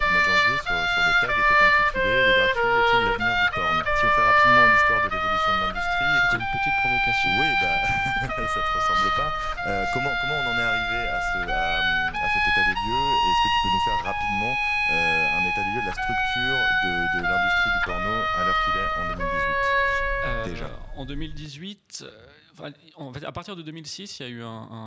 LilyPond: \new Staff \with { instrumentName = "oboe" } { \time 4/4 \tempo 4 = 94 d''4 f''4 d''4 c''4 | ais'4 f''8 dis''8 d''2 | dis''4 f''4 g''2~ | g''4 dis''2 f''4~ |
f''2 fis''4 gis''4 | ais''2 gis''2~ | gis''4 fis''2 f''4 | dis''2 cis''2 | }